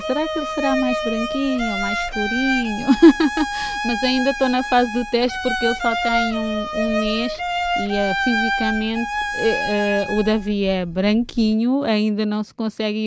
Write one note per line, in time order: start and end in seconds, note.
0.00 1.58 D#5
1.58 2.10 F5
2.12 2.64 G5
2.64 5.27 G#5
5.27 5.79 F#5
5.79 6.32 F5
6.32 7.37 D#5
7.38 7.88 F5
7.88 8.93 G5
8.94 10.51 G#5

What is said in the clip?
Será que ele será mais branquinho ou mais escurinho? Mas ainda estou na fase do teste porque ele só tem um, um mês e uh, fisicamente uh, o Davi é branquinho, ainda não se consegue.